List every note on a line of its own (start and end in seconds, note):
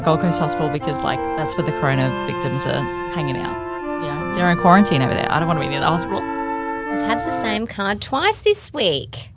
0.00 0.79 D4
0.00 0.78 F4
0.00 0.37 A4
0.00 0.76 F5
0.37 0.75 B4
0.78 1.15 C4
0.78 1.52 E4
0.78 3.82 C5
0.78 1.51 G5
1.15 1.53 A#3
1.51 1.90 A3
1.51 5.32 F4
1.51 4.54 A5
1.90 2.28 G3
2.32 3.06 F3
3.06 3.42 F4
3.42 3.80 E4
3.80 4.18 D4
3.80 5.34 D5
4.18 4.56 C4
4.56 5.32 A#3
4.56 6.08 G5
5.33 6.09 C4
5.33 6.85 E4
5.33 5.70 C5
5.70 6.07 A#4
6.07 6.84 C#4
6.07 7.58 A4
6.07 6.84 A5
6.84 7.22 D4
6.84 7.20 D4
6.84 7.58 F5
7.20 7.58 C4
7.20 7.58 E4